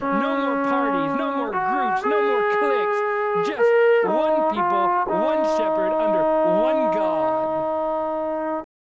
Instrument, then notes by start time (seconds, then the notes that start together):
trombone
0.00 C#4
1.52 F#4
2.02 G#4
3.57 A#4
4.07 D#4
4.55 F4
5.08 D#4